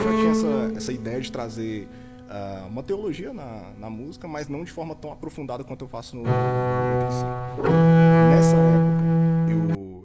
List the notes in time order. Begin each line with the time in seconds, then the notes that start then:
0.00 A3
0.68 B3
6.25 B2
7.66 E3